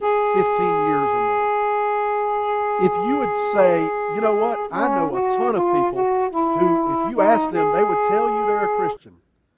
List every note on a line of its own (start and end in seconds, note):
0.00 4.70 G#4
4.70 5.10 C#4
5.10 5.51 F#4
5.53 5.92 F4
5.92 6.30 F#4
6.30 7.11 E4
7.13 7.51 D#4
7.51 8.94 G#4